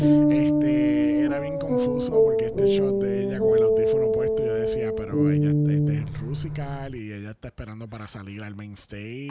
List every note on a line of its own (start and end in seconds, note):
0.00 1.26 D4
1.26 1.68 C#4
1.68 2.11 B3
2.11 2.54 A3
2.55 3.38 G3
3.38 5.10 A3
5.11 5.97 D3